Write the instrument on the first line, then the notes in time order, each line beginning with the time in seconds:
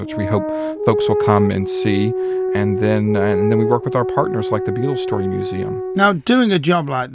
horn
0.00 D#4
0.75 G#4
1.52 F#4
3.04 G#4
3.79 F#4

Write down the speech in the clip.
which we hope folks will come and see. And then, and then we work with our partners like the Beatles Story Museum. Now, doing a job like